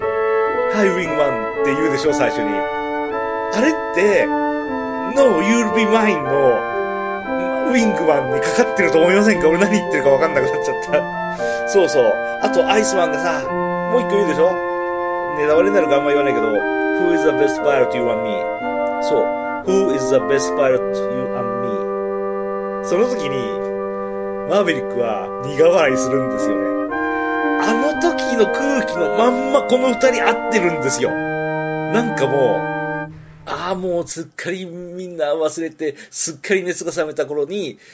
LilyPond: <<
  \new Staff \with { instrumentName = "trumpet" } { \time 4/4 \tempo 4 = 58 e''2 fis''4 a''4~ | a''2 g''2~ | g''4 a''2 g''4~ | g''4 a''2 f''4 |
g''4 f''2 dis''4 | d''1~ | d''4 dis''4 g''2 | f''2 g''2 | }
  \new Staff \with { instrumentName = "horn" } { \time 4/4 cis''8 b'8 a'2.~ | a'4 d''2 c''4~ | c''2~ c''8 d''16 e''16 d''4 | c''2. ais'8 gis'8 |
g'4 c''4 d''4 g'8 a'8 | b'1~ | b'4 c''4 ais'4 c''4~ | c''4 ais'2. | }
  \new Staff \with { instrumentName = "trombone" } { \time 4/4 a'4 e'8 cis'8 d'4 e'4 | d'8 e'8 f'2 e'8 d'8 | e'4 f'2. | e'4 f'2. |
dis'2 d'4 dis'8 f'8 | g'1~ | g'2 f'4 dis'4~ | dis'4 d'4 dis'4 d'4 | }
  \new Staff \with { instrumentName = "tuba" } { \time 4/4 a8 b8 cis'8 a8 d'4 cis'4 | d'8 c'8 ais8 a8 ais8 g8 c'8 ais8 | a8 g8 f8 g8 a8 f8 ais4 | c'4 f4 f'4 d'4 |
dis'4 a4 b4 c'4 | g1~ | g4 c'8 d'8 dis'8 d'8 c'8 ais8 | gis4 ais4 dis2 | }
>>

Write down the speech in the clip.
はい、ウィングマンって言うでしょ、最初に。あれって、No, you'll be mine の、ウィングマンにかかってると思いませんか？俺何言ってるか分かんなくなっちゃった。そうそう。あと、アイスマンがさ、もう一個言うでしょ？ネタバレになるかあんま言わないけど、Who is the best pilot you and me? そう。Who is the best pilot you and me? その時に、マーヴェリックは苦笑いするんですよね。あの時の空気のまんまこの二人合ってるんですよ。なんかもう、ああ、もうすっかりみんな忘れて、すっかり熱が冷めた頃に、